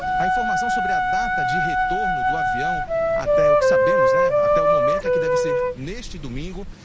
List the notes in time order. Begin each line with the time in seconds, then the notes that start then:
0.00 F#5
2.87 E5
3.25 D5
3.61 C5
4.29 D5
5.03 B4